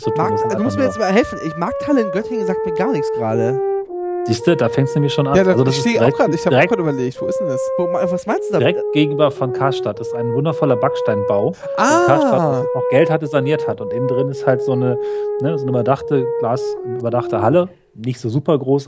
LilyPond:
\new Staff \with { instrumentName = "horn" } { \time 4/4 \tempo 4 = 109 a'4 d''2 cis''4 | a'2 g'4 f'4 | ais'1~ | ais'4 c''2 gis'4~ |
gis'4 fis'4 ais'4 b'4~ | b'4 cis''4. b'4. | ais'4 b'4 gis'2~ | gis'4 ais'4 gis'8 fis'8 f'4 | }